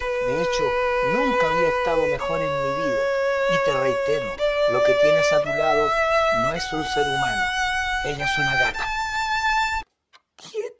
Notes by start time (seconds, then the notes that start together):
0.00 B4
2.19 C#5
4.38 D5
5.45 E5
6.55 F#5
8.18 G5
8.73 A5